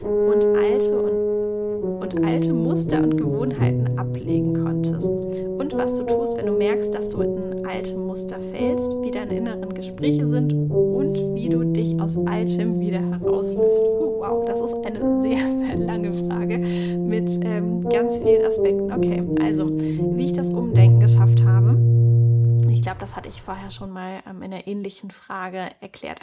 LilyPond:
\new Staff \with { instrumentName = "tuba" } { \time 4/4 \tempo 4 = 84 gis2~ gis8 fis8 e4 | dis8 cis8 b,4 e4 fis4 | b8 ais8 gis4 fis2 | b4 fis4 d4 g4 |
e4 f4. g8 a4 | ais4 c'4 f2~ | f4 ais8 a8 g8 f8 dis4 | f4 ais,2. | }